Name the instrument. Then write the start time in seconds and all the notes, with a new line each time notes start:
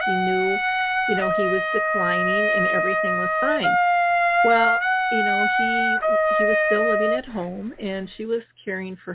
trumpet
0.00 F#5
1.21 D#5
3.63 F5
4.81 F#5
6.02 D#5